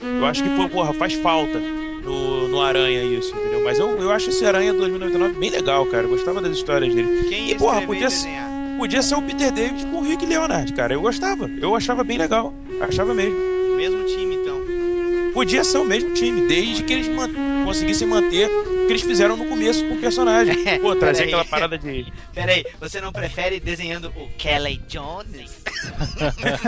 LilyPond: \new Staff \with { instrumentName = "viola" } { \time 4/4 \tempo 4 = 90 b8 cis'8 dis'2 fis'4~ | fis'4 gis'4 fis'4. f'8 | fis'2 f'4 cis'4~ | cis'1~ |
cis'2. fis'4~ | fis'2 f'4 fis'4 | f'4 dis'4 cis'8 dis'8 f'8 gis'8 | fis'8 f'8 dis'4 f'4 fis'4 | }